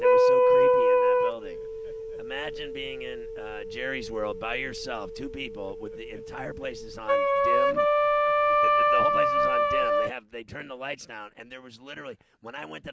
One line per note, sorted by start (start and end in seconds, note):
0.00 1.33 B4
1.33 7.06 A4
7.06 7.73 C#5
7.74 10.10 D5